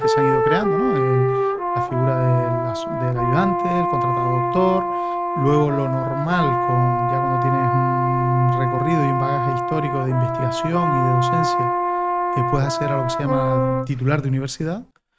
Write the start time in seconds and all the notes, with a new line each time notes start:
0.00 A4
0.62 G4
1.57 F4
1.89 E4
3.14 F4
5.67 E4
6.29 F4
10.09 E4
10.72 F4
12.63 E4
13.24 C4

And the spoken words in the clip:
que se han ido creando, ¿no? El- la figura del, del ayudante, el contratado doctor. Luego, lo normal, con, ya cuando tienes un recorrido y un bagaje histórico de investigación y de docencia, eh, puedes acceder a lo que se llama titular de universidad.